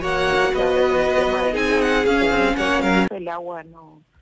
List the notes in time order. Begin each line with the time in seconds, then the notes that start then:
0.00 A#3 F#4 C#5 F#5
0.53 B3 B4 D#5
1.51 C4 D#4 G#4 G#5
1.81 F#5
2.05 C#4 F5
2.30 C4
2.56 A#3 C#5 F#5
2.81 F#3 A#4 F5